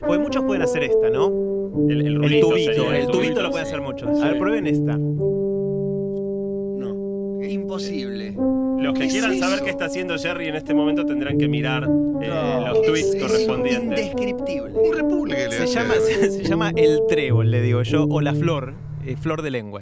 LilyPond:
\new Staff \with { instrumentName = "tuba" } { \time 4/4 \tempo 4 = 104 d'8 c'8 b8 a8 g4 d4 | a4 b4 cis'4 d'4 | d4 g2.~ | g2~ g8 c'4.~ |
c'8 cis'2 d'4 d8~ | d8 d'8 cis'8 b8 a8 g8 a8 b8 | cis'8 b8 cis'8 a8 d'8 cis'8 b8 a8 | g8 e8 a4 a,4 d4 | }